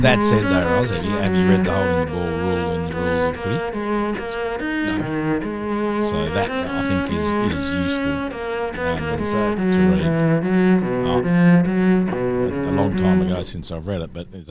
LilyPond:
\new Staff \with { instrumentName = "cello" } { \time 4/4 \tempo 4 = 144 gis4 cis'8 b8 ais8 gis8 fis4 | b4 ais2 b4 | ais4 gis4 ais4 dis'4 | dis4 gis2 ais8 c'8 |
cis'4 gis4 cis'2 | ais4 b8 ais8 gis4 fis4 | e4 fis4 b,4 f4 | fis4 b,4 cis4 fis4 | }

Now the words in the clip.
that said, though, Roz, have you have you read the holding the ball rule in the rules of footy? No, So that I think is is useful um, wasn't so. to read. Uh, a, a long time ago since I've read it, but as,